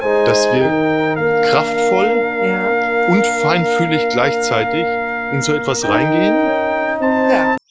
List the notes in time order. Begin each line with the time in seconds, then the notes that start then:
0.00 G#3 D#4 C5 G#5
0.59 D#3 A#4 G5
1.16 A#3 D4 F5
5.82 D#4 G5
6.42 C#4
6.99 C4 C5 A5